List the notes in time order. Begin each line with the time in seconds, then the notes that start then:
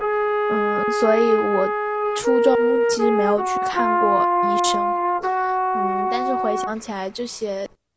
0.00 G#4
2.23 A#4
2.98 G#4
3.37 F#4
3.74 F4
5.23 F#4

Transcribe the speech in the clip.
嗯，所以我初中其实没有去看过医生。嗯，但是回想起来这些